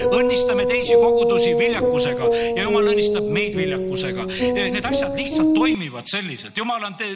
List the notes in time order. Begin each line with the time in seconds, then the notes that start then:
0.00 B3
0.86 A#3
1.79 B3
2.21 A#3
2.65 G#3
3.53 F#3
4.39 B3
4.89 C#4
5.31 D#4